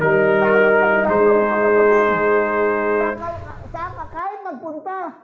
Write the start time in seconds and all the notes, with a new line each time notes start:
0.00 G3 D#4 A#4
1.06 G#3 G#4 C5